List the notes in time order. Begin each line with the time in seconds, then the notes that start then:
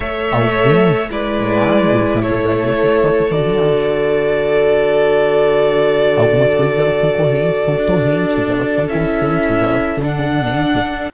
0.00 A3 A4 C#5 E5
1.09 G#3 E4 B4 D5
2.21 A3 A4 C#5
3.31 D3 F#4 D5
7.77 D4
8.87 C#4 E4 E5
10.00 D4 F#5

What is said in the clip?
Alguns lagos, na verdade, você se toca que é um riacho. Algumas coisas elas são correntes, são torrentes, elas são constantes, elas estão em movimento.